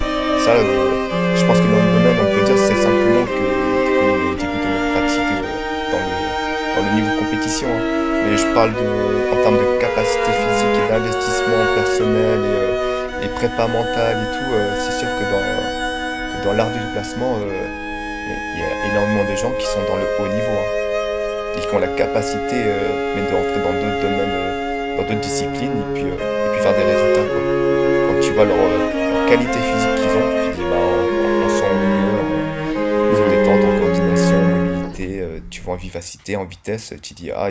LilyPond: <<
  \new Staff \with { instrumentName = "violin" } { \time 4/4 \tempo 4 = 55 dis''4 d''2 c''4 | f''4 g''2 e''4 | dis''4 f''4 fis''4 dis''4 | fis''1 |
gis''2 dis''2 | f''1 | dis''4 cis''4 dis''4 f''8 dis''8 | cis''2 c''4 cis''4 | }
  \new Staff \with { instrumentName = "violin" } { \time 4/4 d''8 c''4. b'4 g'4 | ais'1 | b'2 cis''4 b'4~ | b'1~ |
b'4 c''2. | cis''1 | c''4 gis'4. ais'8 c''4 | ais'2 gis'2 | }
  \new Staff \with { instrumentName = "viola" } { \time 4/4 dis'8 g'8 gis'4 g'8 f'8 dis'4 | d'4 dis'2 e'4 | fis'4 gis'4 fis'2 | dis'1~ |
dis'2 gis'2~ | gis'1~ | gis'8 fis'8 f'4 dis'8 cis'8 c'4 | f'4 dis'2 cis'4 | }
  \new Staff \with { instrumentName = "cello" } { \time 4/4 c'4 f4 g4 c'4 | ais4 dis'2 cis'4 | b4 ais8 gis8 ais4 b4~ | b1 |
gis1 | cis'2. cis4 | gis4 cis4 c'8 ais8 a4 | ais8 gis8 g8 dis8 gis8 g8 f4 | }
>>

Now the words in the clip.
Ça, je pense que dans le domaine, on peut le dire, c'est simplement que, que nous, au début de notre pratique dans le dans le niveau de compétition. Hein. Mais je parle de, en termes de capacité physique et d'investissement personnel et, euh, et prépa mentale et tout. Euh, c'est sûr que dans, que dans l'art du déplacement, euh, il y, a énormément de gens qui sont dans le haut niveau. Hein. Et qui ont la capacité mais de rentrer dans d'autres domaines, dans d'autres disciplines et puis, et puis faire des résultats. Quoi. Quand tu vois leur, leur qualité physique qu'ils ont, tu dis ben, en, en saut en longueur Mmh. détente, en coordination, en mobilité, euh, tu vois en vivacité, en vitesse, tu dis ah